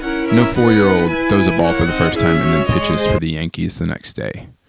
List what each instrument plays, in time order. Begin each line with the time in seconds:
0.00 cello C#4, viola E4, violin A#4 F#5
0.28 violin E5
0.53 cello B3, viola D#4, violin B4 F#5
1.07 viola E4, cello E4, violin G#5
1.62 cello A#3, violin C#5 F#5
1.86 cello C4, viola D#4, violin D#5
2.13 cello C#4, viola E4, violin G#4 E5
2.39 viola F#4, violin C#5
2.64 cello G#3, viola G#4, violin D#5
2.96 violin C5